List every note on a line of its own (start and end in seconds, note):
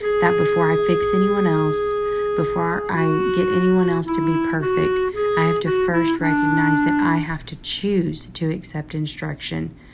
0.00 2.93 G#4
2.93 4.01 F#4
4.04 4.58 E4
4.58 5.12 F#4
5.12 5.63 G#4
5.63 5.90 F#4
5.90 6.17 E4
6.19 7.26 D4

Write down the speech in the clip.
that before I fix anyone else, before I get anyone else to be perfect, I have to first recognize that I have to choose to accept instruction.